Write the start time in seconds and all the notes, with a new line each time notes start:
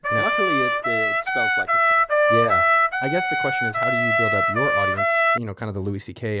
0.03 D5
0.83 E5
1.25 F#5
1.67 E5
2.09 D5
2.49 E5
2.91 F#5
3.73 E5
4.54 D5
4.97 E5